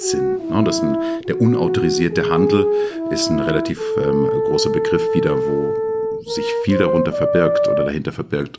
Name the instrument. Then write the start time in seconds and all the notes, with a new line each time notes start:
horn
0.00 F#4
0.38 E4
1.24 F#4
2.09 G#4
2.90 E4
3.76 A4
6.26 A#4
6.68 C5
7.11 D5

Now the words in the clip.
sind. Das ist ein, der unautorisierte Handel ist ein relativ ähm, großer Begriff wieder, wo sich viel darunter verbirgt oder dahinter verbirgt.